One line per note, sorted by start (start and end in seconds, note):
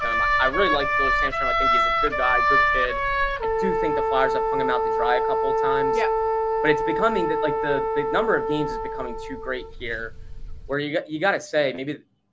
0.00 0.52 D5
0.52 0.78 C#5
0.78 1.31 D5
1.31 2.10 E5
2.11 2.88 D5
2.88 3.40 C#5
3.40 9.71 A4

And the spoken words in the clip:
him. I, really like Felix Sandstrom. I think he's a good guy, good kid. I do think the Flyers have hung him out to dry a couple of times. Yeah. But it's becoming that like the the number of games is becoming too great here, where you got you got to say maybe